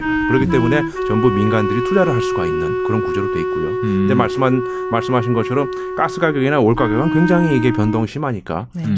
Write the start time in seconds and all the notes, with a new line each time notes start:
0.00 D#4
0.46 E4
0.92 F#4
6.74 D#4